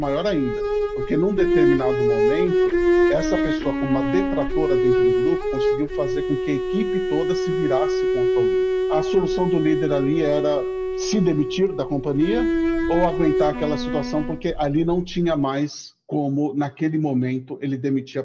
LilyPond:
\new Staff \with { instrumentName = "viola" } { \time 4/4 \tempo 4 = 133 gis'2. f'4 | gis'4. fis'8 f'4 dis'4 | cis'2 fis'2 | gis'4 fis'2.~ |
fis'1~ | fis'1~ | fis'2. e'4~ | e'4 fis'4 b2 | }